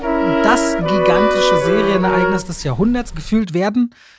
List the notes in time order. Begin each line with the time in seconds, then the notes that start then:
0.00 C#4 E4 A#4 E5
0.81 B3 F#4 B4 D5
1.59 E3 G4 C#5
2.00 F#3 F#4 A#4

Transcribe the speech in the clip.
das gigantische Serienereignis des Jahrhunderts gefühlt werden.